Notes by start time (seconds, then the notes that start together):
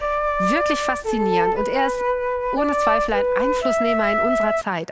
0.00 D5
1.04 A4
1.55 B4
2.57 D5
3.12 B4
3.61 E5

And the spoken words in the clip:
Wirklich faszinierend. Und er ist ohne Zweifel ein Einflussnehmer in unserer Zeit.